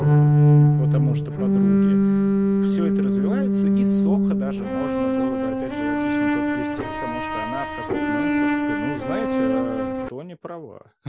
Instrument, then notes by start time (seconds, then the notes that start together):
double bass
0.00 D3
1.36 G3
4.63 C4
5.70 D4
6.80 D#4
7.92 D4
9.00 C4